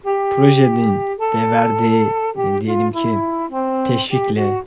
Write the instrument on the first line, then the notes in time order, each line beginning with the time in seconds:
saxophone
0.03 G4
1.17 A4
2.33 G4
2.63 F4
2.91 E4
3.49 C4
4.09 G4
4.33 F#4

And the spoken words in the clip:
projenin de verdiği e, diyelim ki teşvikle